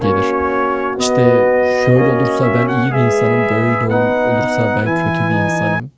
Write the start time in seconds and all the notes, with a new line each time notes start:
0.00 A#3 C#4 F#4 C#5
0.97 B3 D#5
1.96 A#3 C#4
2.42 E5
2.68 F#5
2.89 G#3 G#4 B4 E5
3.89 B3 D#4 F#5
4.83 E3 E4 G#5
5.31 D#4